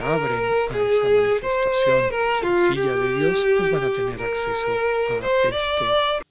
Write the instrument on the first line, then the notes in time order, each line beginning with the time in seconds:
violin
0.00 A#4
0.72 G#4
1.41 C5
2.10 A#4
2.42 F4
2.75 G4
4.17 A#4
5.21 C5
5.51 D5